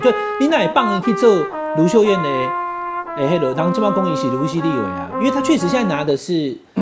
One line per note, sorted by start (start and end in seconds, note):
0.00 0.49 G#4
0.50 0.75 D#4
0.75 1.01 F4
1.03 1.52 G4
1.52 2.02 D#4
2.05 3.06 F4
3.06 3.54 E4
3.54 4.56 C4
4.59 5.09 C#4
5.11 5.57 C4
5.57 6.08 C#4